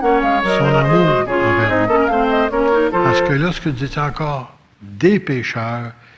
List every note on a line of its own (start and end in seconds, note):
0.00 0.22 A#3
0.00 0.42 C#4
0.00 0.63 C#5
0.00 0.21 F#5
0.21 0.42 G#3
0.21 0.42 F5
0.42 0.84 F#3
0.42 0.85 A#4
0.42 1.27 D#5
0.63 0.72 C5
0.72 0.82 A#4
0.83 1.25 G#3
0.83 1.04 G#4
0.83 1.24 C5
1.04 1.24 F#4
1.25 1.66 C#3
1.25 1.66 F4
1.25 1.88 G#4
1.25 1.69 C#5
1.66 1.87 C4
1.66 1.87 D#4
1.66 2.06 D#5
1.87 2.07 A#3
1.87 2.10 C#4
1.87 1.98 A4
2.00 2.10 A#4
2.06 2.49 A3
2.06 2.49 C4
2.06 2.51 C5
2.06 2.27 F5
2.28 2.49 D#5
2.49 2.91 A#3
2.49 2.70 C#4
2.49 2.91 A#4
2.49 2.91 C#5
2.71 2.91 D#4
2.91 3.33 F3
2.91 3.32 F4
2.91 3.32 A4
2.91 3.33 C5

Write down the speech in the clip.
son amour envers nous. En ce que lorsque nous étions encore des pécheurs,